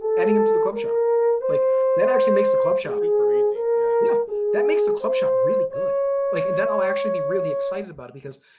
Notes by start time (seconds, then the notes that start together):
0.00 A4
0.72 A#4
1.41 C5
2.84 G#4
3.55 A#4
4.28 G#4
5.00 C5
5.70 C#5